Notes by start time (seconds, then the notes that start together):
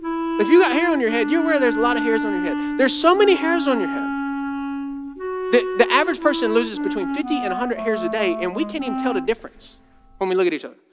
0.00 E4
1.03 D4
3.13 C#4
5.16 F#4
6.17 E4
6.72 D4
6.96 C#4
7.21 B3
7.72 A3
8.48 G#3
8.76 C4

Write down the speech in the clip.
If you got hair on your head, you're aware there's a lot of hairs on your head. There's so many hairs on your head. The, the average person loses between 50 and 100 hairs a day, and we can't even tell the difference when we look at each other.